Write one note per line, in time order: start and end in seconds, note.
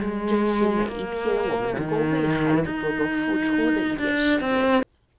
0.00 0.87 G#3
0.87 1.76 A#3
1.77 2.65 D#3
2.65 3.97 D#4
3.98 4.40 D4
4.40 4.83 C4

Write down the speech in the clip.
珍惜每一天我们能够为孩子多多付出的一点时间。